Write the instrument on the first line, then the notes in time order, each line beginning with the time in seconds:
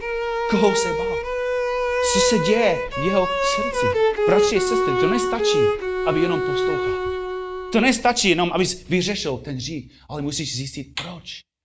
violin
0.00 A#4
1.23 B4
2.91 C#5
3.73 B4
3.93 A4
4.15 G#4
4.54 F#4
5.37 G#4
5.80 F#4